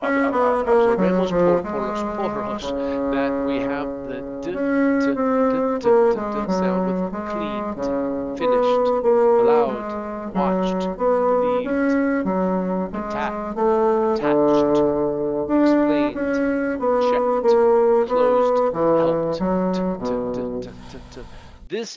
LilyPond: \new Staff \with { instrumentName = "bassoon" } { \time 4/4 \tempo 4 = 93 cis'8 b8 ais8 fis8 f8 gis4. | cis2. cis'4 | c'4 ais8 gis8 fis4 gis4 | cis4 b4 ais4 gis4 |
fis4 b4 cis'4 fis4 | gis4 a4 d2 | d'4 cis'4 b4 ais4 | b4 e4 fis4 b,4 | }